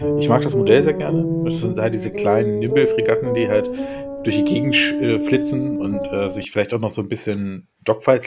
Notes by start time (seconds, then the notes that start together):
0.00 D3
0.51 G3
0.79 F#3
1.07 E3
1.62 F#3
2.13 G#3
2.69 A3
3.23 B3
3.76 C#4
4.29 D4
5.91 C#4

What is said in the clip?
Ich mag das Modell sehr gerne. Das sind halt diese kleinen Nimble-Fregatten, die halt durch die Gegend äh, flitzen und äh, sich vielleicht auch noch so ein bisschen Dogfights